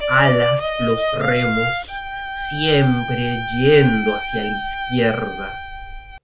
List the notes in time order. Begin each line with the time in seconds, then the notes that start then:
0.00 D5
0.59 D#5
1.21 F5
1.88 G5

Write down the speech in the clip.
alas los remos, siempre yendo hacia la izquierda.